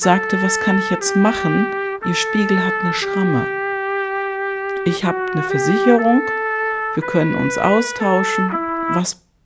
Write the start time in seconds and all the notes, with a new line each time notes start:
0.02 A4
1.00 G4
2.01 A4
3.01 G4
5.02 F#4
5.50 G4
5.97 A4
7.01 B4
8.00 A4
8.52 E4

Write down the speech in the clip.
sagte, was kann ich jetzt machen? Ihr Spiegel hat eine Schramme. Ich habe eine Versicherung, wir können uns austauschen, was